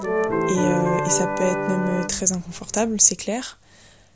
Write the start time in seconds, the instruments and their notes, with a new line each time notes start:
0.00 tuba F#3, trombone A3, horn A4, trumpet D5
0.28 tuba E3, horn G4, trumpet C5
0.53 tuba D3, trombone D4, trumpet B4
0.59 horn F#4
0.85 trumpet C5
1.07 tuba G3, horn G4, trumpet B4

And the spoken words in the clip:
Euh, et, ça peut être même euh, très inconfortable, c'est clair,